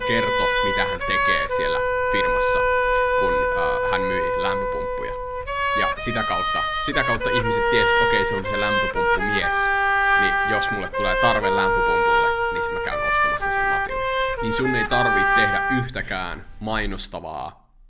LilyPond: \new Staff \with { instrumentName = "oboe" } { \time 4/4 \tempo 4 = 121 b'2 cis''4 b'4~ | b'1~ | b'2. cis''4 | dis''2 cis''8 b'8 ais'4~ |
ais'4 c''4 ais'8 gis'8 g'4~ | g'2 c''4 ais'4~ | ais'2 d''4 g'4 | c''4 ais'8 gis'8 g'2 | }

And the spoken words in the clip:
kertoi, mitä hän tekee siellä firmassa, kun uh, hän myi lämpöpumppuja. Ja sitä kautta, sitä kautta ihmiset tiesivät, että okei, se on se lämpöpumppumies, niin jos mulle tulee tarve lämpöpumpulle, niin mä käyn ostamassa sen Matilta. Niin sun ei tarvitse tehdä yhtäkään mainostavaa